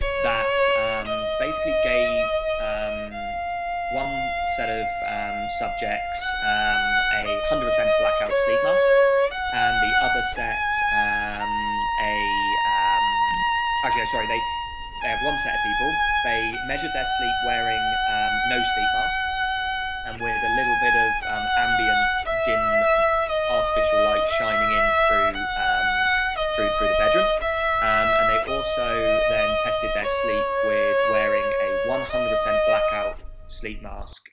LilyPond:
\new Staff \with { instrumentName = "violin" } { \time 4/4 \tempo 4 = 58 cis''4 dis''2 f''4~ | f''2 fis''4 dis''4 | cis''4 fis''4 gis''4 ais''4~ | ais''2~ ais''8 gis''4. |
fis''2.~ fis''8 gis''8~ | gis''8 fis''4 e''4 dis''4 e''8~ | e''8 fis''4 dis''4 e''4 dis''8~ | dis''4 cis''2 dis''4 | }